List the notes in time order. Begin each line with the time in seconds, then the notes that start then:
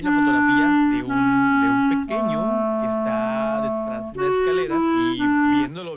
0.00 D4
1.04 C#4
2.06 A3
4.14 F#4
4.66 E4
5.15 D4